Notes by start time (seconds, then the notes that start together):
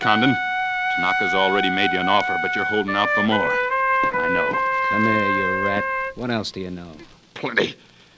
0.00 F#5
2.87 D5
3.30 B4
3.70 C5
4.12 B4
4.53 C5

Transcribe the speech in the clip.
Condon. Tanaka's already made you an offer, but you're holding out for more. I know. Come here, you rat. What else do you know? Plenty.